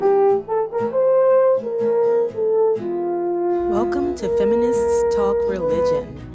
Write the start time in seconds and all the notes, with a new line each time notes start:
0.00 G4
0.47 A4
0.72 A#4
0.92 C5
1.62 A#4
2.34 A4
2.80 F4
4.19 A#4
5.58 B4